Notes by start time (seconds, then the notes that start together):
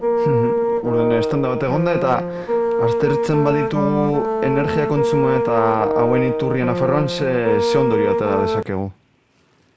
0.00 A#3
0.82 D#3
1.67 F3
2.46 A#3
3.30 A3
3.71 G3
4.11 A3
4.94 A#3
5.77 D#3
6.60 F3
7.42 A#3
8.22 A3